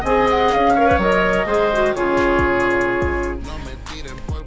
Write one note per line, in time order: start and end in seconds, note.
0.00 0.52 C4
0.00 0.77 G#4
0.00 0.73 D#5
0.00 0.28 G#5
0.30 0.52 F#5
0.52 0.98 C#4
0.52 1.01 F5
0.75 0.86 A#4
0.75 1.46 C#5
0.86 0.98 B4
0.98 1.45 F#3
0.98 1.46 A#4
0.98 1.94 D#5
1.45 1.94 G#3
1.45 1.70 G#4
1.45 1.95 C5
1.72 1.95 F#4
1.94 3.40 C#3
1.94 3.40 F4
1.94 3.40 G#4
1.94 3.39 C#5